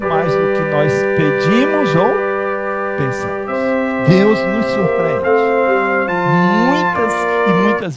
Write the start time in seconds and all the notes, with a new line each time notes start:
0.00 G3 G4 B4 D5
3.47 C4 C5 E5
4.80 A#3
5.22 A3 C4 F5
5.66 G3
6.07 F3 F4 A5
6.93 A#3 A#4 D5